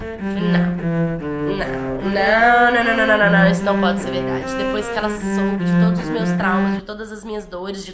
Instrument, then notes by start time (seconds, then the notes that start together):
cello
0.00 A3
0.20 G3
0.38 F3
0.81 E3
1.19 D3
1.60 C3
2.01 G3
2.17 A3
2.41 B3
2.81 C4
3.21 F3
3.58 G3
4.03 C3
4.41 C4
4.79 A#3
5.00 G#3
5.21 G3
5.58 F3
6.02 D#3
6.19 F3
6.41 G3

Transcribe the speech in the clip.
Falei, não. Não, não, não, não, não, não, não, isso não pode ser verdade. Depois que ela soube de todos os meus traumas, de todas as minhas dores, de